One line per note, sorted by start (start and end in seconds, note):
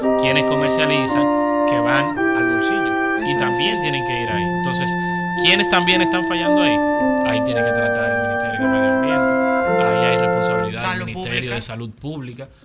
0.00 1.07 C4
0.00 1.08 G4
0.00 1.08 D#5
0.00 2.16 A#5
1.08 2.15 D4
1.08 2.15 F4
1.08 2.15 D5
2.15 3.21 E4
2.15 3.22 G4
2.15 6.42 C5
2.15 3.20 G5
3.20 4.29 F4
3.20 8.57 F4
3.20 7.49 A5
4.29 5.36 F3
5.36 5.89 F4
5.91 6.43 E4
6.42 6.97 D4
6.42 8.57 D5
6.99 7.50 C4
7.50 8.57 A#3
7.50 9.08 G5
8.57 9.65 C4
8.57 9.65 E4
8.57 10.74 C5
9.08 10.69 F5
9.65 10.73 F3
9.65 10.72 A4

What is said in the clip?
quienes comercializan que van al bolsillo. Eso y también tienen que ir ahí. Entonces, ¿quiénes también están fallando ahí? Ahí tiene que tratar el Ministerio de Medio Ambiente, ahí hay responsabilidad Salud del Ministerio Pública. de Salud Pública.